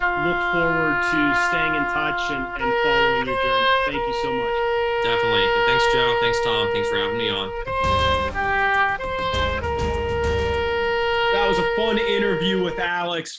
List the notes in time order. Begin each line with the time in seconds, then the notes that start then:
0.00 F4
2.59 A#4
3.26 C5
3.92 A#4
7.65 C5
8.34 G4
8.98 C5
9.61 A#4